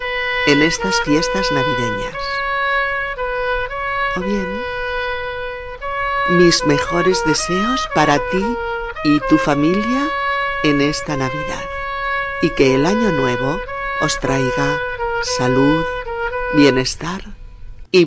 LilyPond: \new Staff \with { instrumentName = "oboe" } { \time 4/4 \tempo 4 = 114 b'4. ais'8 b'2 | cis''2 b'4 cis''4 | b'2. cis''4~ | cis''8 b'8 cis''8 ais'8 dis''4 cis''8 b'8 |
ais'4 dis''8 c''8 cis''2~ | cis''4 c''4 cis''2 | b'2 cis''4 b'4~ | b'8 ais'8 b'4. ais'8 b'4 | }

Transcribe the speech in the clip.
en estas fiestas navideñas. O bien, mis mejores deseos para ti y tu familia en esta Navidad, y que el año nuevo os traiga salud, bienestar y